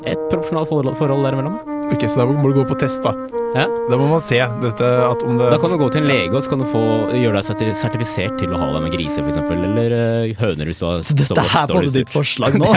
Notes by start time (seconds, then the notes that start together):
0.00 D#3
0.82 D#4
1.64 D4
2.47 C4
3.31 A#3
4.09 G#3
4.94 A#3
5.75 C4
6.58 D4
7.42 D#4
8.22 C4
9.02 D4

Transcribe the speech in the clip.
Et proporsjonalt forhold, der imellom. ja. Ok, Så da må du gå på test, da. Ja. Da må man se dette at om det Da kan du gå til en lege og så kan du få gjøre deg sertifisert til å ha deg med griser, f.eks. Eller eh, høner hvis du har Så dette her er på dårlig ditt forslag nå?